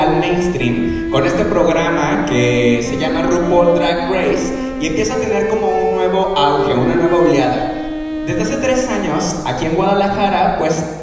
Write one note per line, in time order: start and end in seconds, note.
0.00 0.57 F4
0.59 1.70 E4
1.70 2.83 D4
2.83 3.40 C4
3.40 3.96 D4
3.96 5.08 C4
5.08 6.22 A4
6.22 6.78 G4
6.81 7.36 F4
7.36 9.62 D#4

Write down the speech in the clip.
al mainstream con este programa que se llama RuPaul Drag Race y empieza a tener como un nuevo auge, una nueva oleada. Desde hace tres años, aquí en Guadalajara, pues